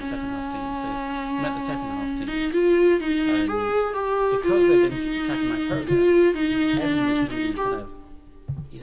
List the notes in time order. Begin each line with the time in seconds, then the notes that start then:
0.00 C#4
2.27 D#4
2.52 F4
3.00 D#4
3.48 G#4
3.94 G4
4.43 F4
4.90 D#4
5.87 F4
6.34 D#4
6.80 D4
7.30 D#4
7.56 G4